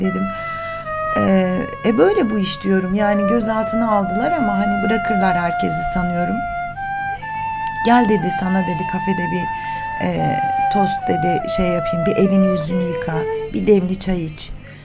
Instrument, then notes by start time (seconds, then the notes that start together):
flute
0.02 E5
0.84 D#5
1.26 C#5
2.97 D5
3.39 E5
4.01 F5
6.75 G5
7.20 A5
8.21 G5
8.43 A5
10.16 G5
10.99 F#5
11.40 E5
12.23 D5
12.68 B4
13.11 A4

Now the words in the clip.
dedim. Ee, e böyle bu iş diyorum yani gözaltına aldılar ama hani bırakırlar herkesi sanıyorum. Gel dedi sana dedi kafede bir e, tost dedi şey yapayım bir elini yüzünü yıka bir demli çay iç.